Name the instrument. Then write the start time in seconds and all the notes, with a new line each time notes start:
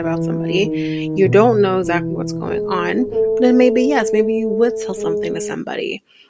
tuba
0.01 E3
0.62 D#3
1.23 B2
1.83 E3
2.46 G#3
3.11 A3
4.96 G#3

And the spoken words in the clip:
about somebody, you don't know exactly what's going on, then maybe yes, maybe you would tell something to somebody.